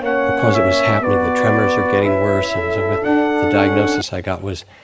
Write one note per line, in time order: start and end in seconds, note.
0.00 1.00 A#3
0.00 1.02 C#4
0.00 1.00 C#5
0.00 0.54 F#5
0.54 1.02 E5
1.00 2.00 B3
1.00 2.03 F#4
1.00 2.52 B4
1.00 2.02 D5
2.03 3.03 C#4
2.03 3.02 E4
2.03 3.04 E5
2.54 4.01 A4
3.02 3.50 D4
3.02 4.01 D4
3.02 4.01 F#5
3.50 4.00 C#4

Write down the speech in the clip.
because it was happening, the tremors are getting worse, and so forth. The diagnosis I got was